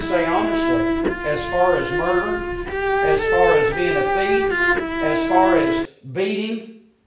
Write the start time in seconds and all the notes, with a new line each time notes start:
0.00 E4
1.08 F4
2.68 G4
3.18 A4
3.71 G4
4.50 F4
4.78 E4